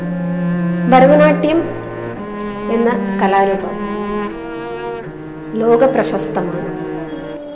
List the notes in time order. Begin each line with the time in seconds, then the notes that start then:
0.00 F3
1.45 A#2
2.16 G#3
2.88 G3
3.60 G#3
4.30 A#3
5.05 D#3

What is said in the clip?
ഭരതനാട്യം എന്ന കലാരൂപം ലോകപ്രശസ്തമാണ്.